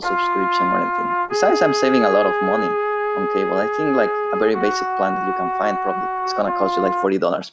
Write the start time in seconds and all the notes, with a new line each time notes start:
0.03 F4
1.30 G#4
4.53 F#4
6.45 F4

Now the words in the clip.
subscription or anything. Besides, I'm saving a lot of money on cable. I think like a very basic plan that you can find probably it's gonna cost you like $40